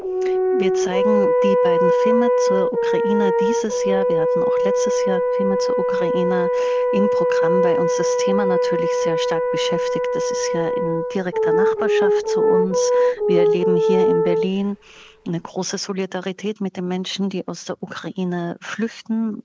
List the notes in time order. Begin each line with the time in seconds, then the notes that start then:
0.00 F#4
0.91 B4
2.73 A#4
3.68 B4
11.32 A4
11.76 G#4
12.23 A4
12.70 B4
13.17 G#4
13.58 A4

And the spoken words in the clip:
Wir zeigen die beiden Filme zur Ukraine dieses Jahr. Wir hatten auch letztes Jahr Filme zur Ukraine im Programm, weil uns das Thema natürlich sehr stark beschäftigt. Das ist ja in direkter Nachbarschaft zu uns. Wir erleben hier in Berlin eine große Solidarität mit den Menschen, die aus der Ukraine flüchten.